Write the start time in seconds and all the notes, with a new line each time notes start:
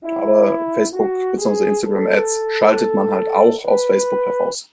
0.02 E4
0.92 F#4
1.37 G#4
1.84 A4
3.64 B4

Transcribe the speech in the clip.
Aber Facebook bzw. Instagram Ads schaltet man halt auch aus Facebook heraus,